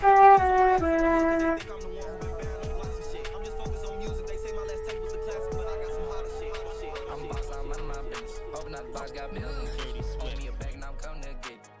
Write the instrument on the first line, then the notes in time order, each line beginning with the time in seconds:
flute
0.02 G4
0.37 F#4
0.80 E4
1.57 A4